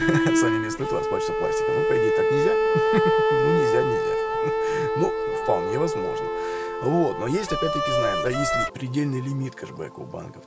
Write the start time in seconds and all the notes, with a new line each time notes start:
0.00 E4
0.80 A4
7.47 D5
8.31 E5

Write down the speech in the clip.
сами вместо этого расплачиваться пластиком. Ну, по идее, так нельзя. ну, нельзя, нельзя. ну, вполне возможно. Вот, но есть, опять-таки, знаем, да, есть ли предельный лимит кэшбэка у банков.